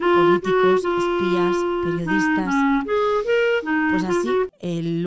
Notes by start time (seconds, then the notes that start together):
0.00 F4
0.42 F#4
0.81 F4
2.04 D#4
2.43 C#4
2.85 G#4
3.24 A#4
3.62 D#4
4.06 F4
4.24 F#4